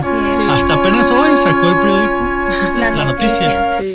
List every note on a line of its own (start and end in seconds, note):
0.00 3.82 C#4
0.00 3.18 F4
0.00 3.82 C#5
0.00 3.16 G#5
3.16 3.82 A#4
3.16 3.80 F5